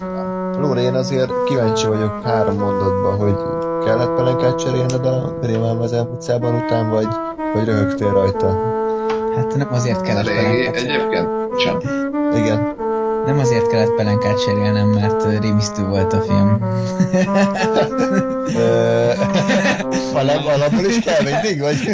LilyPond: \new Staff \with { instrumentName = "bassoon" } { \time 4/4 \tempo 4 = 94 fis2 b8 a8 gis8 a8 | b4 e2.~ | e2 dis'4 e'8 dis'8 | cis'8 b8 a2 gis8 fis8 |
e4 a4 b8 cis'8 d'4 | a4 ais4 b4. a8 | gis4 a8 g8 fis4 g8 a8 | c'4 f4 g4 c4 | }